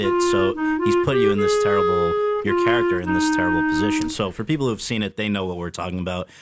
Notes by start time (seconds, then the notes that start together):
0.00 F4
0.53 D#4
0.78 F4
1.09 G4
1.35 G#4
2.46 F4
3.03 D#4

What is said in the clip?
it so he's put you in this terrible, your character in this terrible position. So for people who've seen it, they know what we're talking about.